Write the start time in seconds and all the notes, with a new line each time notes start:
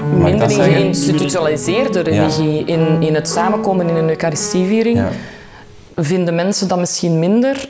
0.00 D3
0.57 E3
1.12 F#3
1.38 G#3
1.64 A3
2.20 D#3
2.76 E3
3.33 A3
3.82 F#3
4.38 G#3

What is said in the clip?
Mag minder in geïnstitutionaliseerde religie, ja. in, in het samenkomen in een eucharistieviering. Ja. Vinden mensen dat misschien minder?